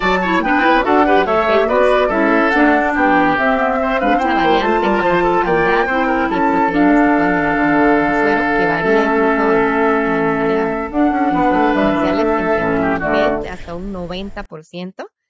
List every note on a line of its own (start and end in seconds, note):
0.00 0.42 F#3
0.00 0.20 F#4
0.00 0.19 D5
0.00 0.40 A5
0.21 0.44 E4
0.21 0.42 C#5
0.41 0.84 B3
0.41 0.60 D4
0.41 0.85 B4
0.41 0.83 G5
0.60 0.81 E4
0.82 1.25 D4
0.82 1.03 F#4
0.82 1.06 A4
0.82 1.26 F#5
1.05 1.25 G4
1.05 1.26 B4
1.25 1.67 A3
1.25 1.46 A4
1.25 1.68 C#5
1.25 1.68 E5
1.49 1.68 G4
1.67 2.09 B3
1.67 2.09 F#4
1.67 2.08 B4
1.67 2.10 D5
2.08 2.52 C#4
2.08 2.51 E4
2.08 2.91 A4
2.08 2.50 E5
2.50 2.95 D4
2.50 3.37 D4
2.50 2.92 F#5
2.94 3.37 B3
2.94 3.78 G4
2.94 3.37 G5
3.37 4.42 C4
3.37 3.56 C4
3.37 3.99 E5
3.56 3.77 B3
3.77 3.98 C4
3.77 4.00 C5
3.99 4.20 D4
3.99 4.17 B4
3.99 4.19 F5
4.17 4.61 E4
4.17 4.80 C5
4.17 4.60 G5
4.42 4.61 A#3
4.60 4.82 A3
4.60 5.87 F4
4.60 5.44 A5
4.81 4.99 G3
4.81 5.02 A#4
4.99 5.41 F3
4.99 5.23 C5
5.23 5.44 A4
5.45 5.86 A#3
5.45 5.86 D5
5.45 6.28 G5
5.86 6.28 C4
5.86 6.71 E4
5.86 6.06 C5
6.06 6.27 A#4
6.29 6.71 C#4
6.29 11.33 A4
6.29 6.72 A5
6.71 8.80 D4
6.71 7.55 D4
6.71 8.79 F5
7.56 8.82 D3
8.79 10.90 A3
8.79 10.90 C#4
8.79 10.89 E5
10.90 11.11 D4
10.90 12.59 D4
10.90 11.73 F#5
11.11 11.32 C#4
11.33 11.52 B3
11.33 12.16 B4
11.52 11.73 A3
11.73 11.93 G3
11.73 12.99 E5
11.93 12.14 E3
12.15 12.56 A3
12.15 12.79 A4
12.56 12.98 A2
12.56 13.00 C#4
12.81 12.99 G4
12.99 13.45 D3
12.99 13.42 A3
12.99 13.41 F#4
12.99 13.43 D5